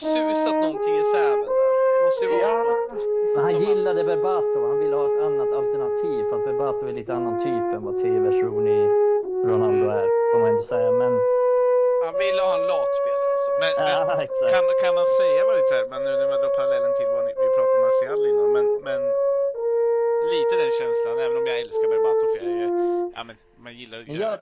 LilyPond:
\new Staff \with { instrumentName = "horn" } { \time 4/4 \tempo 4 = 83 dis'4 gis'4 c''4 ais'4 | gis'1~ | gis'4.~ gis'16 f'4 fis'4 gis'16~ | gis'8. fis'4 ais'4 b'4~ b'16~ |
b'8. cis''2. c''16~ | c''2 cis''2 | c''4 gis'4 cis''4 ais'4~ | ais'2 a'4 f'4 | }